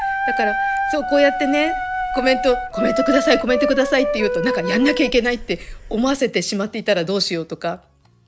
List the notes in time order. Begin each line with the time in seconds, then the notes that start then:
0.00 G5
0.98 F#5
2.71 E5
3.46 D5
3.71 C#5
3.96 D5
4.18 B4